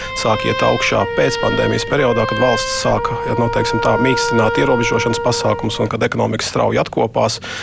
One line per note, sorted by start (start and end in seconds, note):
0.00 0.98 C5
0.98 1.97 A#4
1.97 2.95 C5
2.95 5.89 A#4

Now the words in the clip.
sāk iet augšā pēc pandēmijas periodā, kad valsts sāka ja, nu, teiksim, tā mīkstināt turpināt ierobežošanas pasākumus un kad ekonomika strauji atkopās,